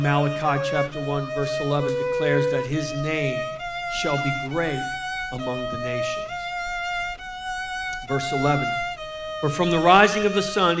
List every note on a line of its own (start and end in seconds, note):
0.00 0.44 D#5
0.44 0.88 C#5
0.92 1.79 D#5
1.79 2.68 B4
2.72 3.59 D#5
3.59 4.48 F5
4.50 5.38 F#5
5.38 6.28 D#5
6.28 7.17 F5
7.18 8.07 F#5
8.07 8.96 F5
8.96 10.75 D#5